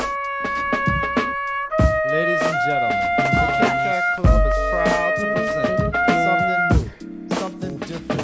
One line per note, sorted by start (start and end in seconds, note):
0.00 1.69 C#5
1.71 2.51 D#5
2.51 4.20 F5
4.24 5.92 D#5
5.92 6.76 F5